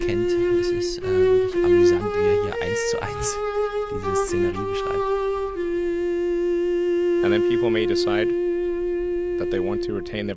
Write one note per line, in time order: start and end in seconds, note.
0.00 1.01 F4
1.01 1.52 F#4
1.53 2.00 F4
2.00 2.50 G#4
2.52 3.02 A#4
3.02 4.03 G#4
4.03 4.28 G4
4.28 4.54 F4
4.54 5.55 G4
5.55 10.34 F4